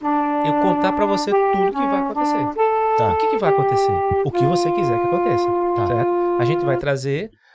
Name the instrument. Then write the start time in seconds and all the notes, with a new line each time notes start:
saxophone
0.01 D4
1.28 G4
1.71 C#4
2.12 D4
2.55 A4
3.40 G4
4.28 F4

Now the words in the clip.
eu contar para você tudo que vai acontecer. Tá. O que, que vai acontecer? O que você quiser que aconteça, tá. certo? A gente vai trazer